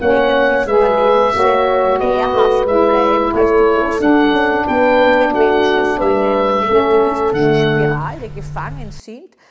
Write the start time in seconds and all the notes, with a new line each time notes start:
0.00 A#3 C#4 C#5 F#5
0.65 G#3 G#4 B4 E5
1.32 A#3 F#4 C#5
1.99 B3 B4 D#5
2.33 A3
2.65 G#3 E4 E5
3.33 A3 A4 C#5
3.98 D4 F#5
4.32 C#4
4.66 B3 B4 G5
5.31 A3 F#4 F#5
5.99 G3 B4 E5
6.65 A3 C#4 A4
7.32 D3 A3 F#5